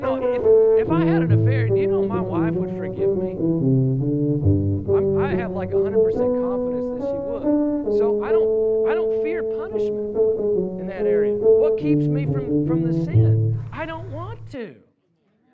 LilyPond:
\new Staff \with { instrumentName = "tuba" } { \time 4/4 \tempo 4 = 142 c'8 b8 a4 e4 a,4 | g4 fis8 e8 fis4 g8 fis8 | e8 c4 d4 g,4 g8~ | g8 fis4 g8 a8 b4.~ |
b8 cis'4 d'4 gis4 a8~ | a2. gis4 | a8 gis8 fis4 gis4 a4 | d4 cis8 d8 e4 a,4 | }